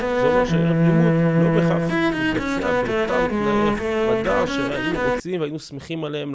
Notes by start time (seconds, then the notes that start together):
0.00 B3
0.48 E3
1.89 E4
2.12 D#4
2.38 C#4
2.62 B3
2.87 A3
3.08 B3
3.30 G#3
3.78 A3
4.27 B3
4.47 C#4
4.75 D#4
4.95 B3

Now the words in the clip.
זה אומר שערב לימוד לא בהכרח מתבצע באותם תנאי הפרדה שהיינו רוצים והיינו שמחים עליהם